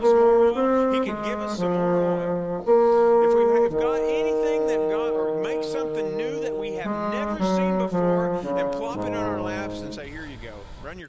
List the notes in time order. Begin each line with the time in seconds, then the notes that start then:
0.00 A#3
0.54 C4
1.05 G#3
1.57 F3
2.65 A#3
3.69 D#3
6.84 G#3
7.38 F#3
7.90 F3
8.42 C#3
8.94 G#2